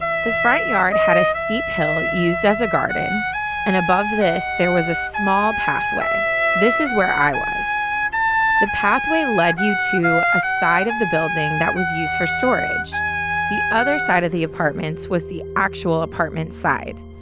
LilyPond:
\new Staff \with { instrumentName = "trumpet" } { \time 4/4 \tempo 4 = 135 e''2 dis''4 e''4~ | e''2~ e''8 fis''4 gis''8~ | gis''4. fis''2 gis''8~ | gis''4. e''2 fis''8~ |
fis''8 gis''4.~ gis''16 a''4~ a''16 gis''8~ | gis''4. fis''4 f''4 fis''8~ | fis''8 gis''2 fis''4.~ | fis''4 gis''2 fis''4 | }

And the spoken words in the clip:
The front yard had a steep hill used as a garden, and above this, there was a small pathway. This is where I was. The pathway led you to a side of the building that was used for storage. The other side of the apartments was the actual apartment side,